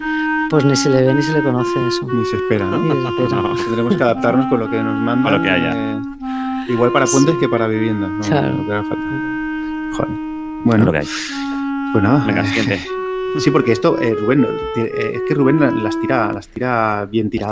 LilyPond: \new Staff \with { instrumentName = "clarinet" } { \time 4/4 \tempo 4 = 117 dis'4 cis'4 dis'4 f'4 | fis'4 f'2. | c'4 cis'2. | c'4 f'2 dis'4~ |
dis'1~ | dis'2 cis'2~ | cis'4 fis'2 e'8 gis'8 | a'4 gis'8 fis'8 e'2 | }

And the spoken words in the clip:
Pues ni se le ve ni se le conoce eso. Ni se espera, ¿no? Ni se espera. Tendremos que adaptarnos con lo que nos mandan. lo que haya. Eh, Igual para puentes que para viviendas, ¿no? Claro. Lo que haga falta. Joder. Bueno, lo que hay. Pues nada. Venga, siguiente. Sí, porque esto, eh, Rubén, eh, es que Rubén las tira, las tira bien tiradas.